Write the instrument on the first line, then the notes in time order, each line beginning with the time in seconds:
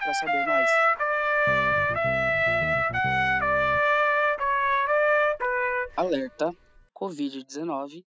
trumpet
0.00 G5
0.26 F5
0.46 E5
0.99 D5
1.94 E5
2.93 F#5
3.40 D5
4.38 C#5
4.87 D5
5.40 B4